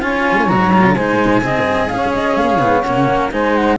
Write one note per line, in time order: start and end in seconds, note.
0.00 0.47 C#4
0.00 0.47 F4
0.00 0.94 C#5
0.00 0.47 G#5
0.47 0.95 F#3
0.47 0.72 F#4
0.47 0.95 A#5
0.73 0.96 F4
0.94 1.41 G#3
0.94 1.41 D#4
0.94 1.42 C5
0.94 1.88 G#5
1.41 1.89 C4
1.41 2.83 G#4
1.41 1.91 D#5
1.88 2.58 C#4
1.88 2.12 F5
1.95 3.31 C#5
2.13 2.36 D#5
2.36 2.81 F5
2.58 2.82 B3
2.81 3.32 A#3
2.81 3.30 C#4
2.81 3.28 F#5
3.31 3.76 G#3
3.31 3.76 D#4
3.31 3.76 C5
3.31 3.55 G#5
3.55 3.76 F#5